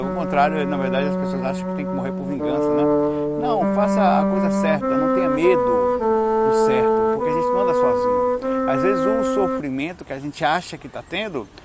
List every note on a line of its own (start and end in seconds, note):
0.00 2.37 F#3
2.37 3.57 D3
3.59 4.79 G3
4.79 5.39 C4
5.40 5.98 B3
5.98 7.18 A3
7.18 8.38 B3
8.41 9.61 C4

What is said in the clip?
Ao contrário, na verdade, as pessoas acham que tem que morrer por vingança, né? Não, faça a coisa certa, não tenha medo do certo, porque a gente não anda sozinho. Às vezes o sofrimento que a gente acha que está tendo,